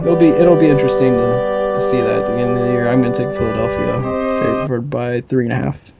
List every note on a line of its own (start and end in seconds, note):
0.00 4.02 G3
0.00 3.35 B3
0.00 3.34 G4
0.00 4.00 D5
3.34 4.67 G4
3.34 4.01 B4
4.02 4.67 C4
4.02 4.67 C5
4.02 4.67 D#5